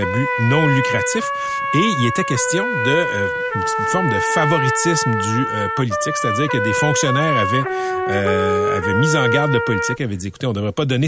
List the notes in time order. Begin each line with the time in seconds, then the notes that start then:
0.00 B4
1.18 C#5
2.35 B4
3.50 A4
5.90 D5
6.48 B4
7.04 C#5
7.64 F#4
8.25 G#4
8.81 A#4